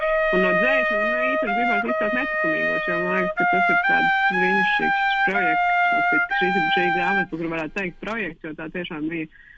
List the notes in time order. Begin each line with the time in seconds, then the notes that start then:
0.00 D#5
1.46 F5
1.87 D#5
3.36 F5
3.83 G5
4.32 G#5
4.80 G5
5.33 F5
6.29 G5